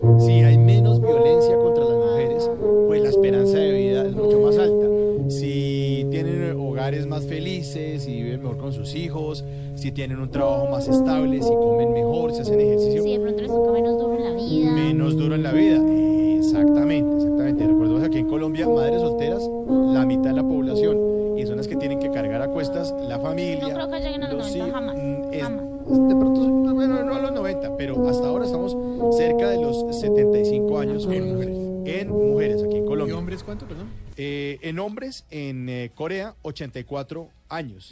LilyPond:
\new Staff \with { instrumentName = "tuba" } { \time 4/4 \tempo 4 = 58 ais,4 ais4. gis8 g4 | gis4 cis2.~ | cis2 cis'8 c'8 ais4 | gis4 ais4 dis4 dis'4 |
d'4 dis'4 ais4 c'4 | gis4 cis'2.~ | cis'4 c'4 cis'4 b4 | ais4 gis4 fis4 gis4 | }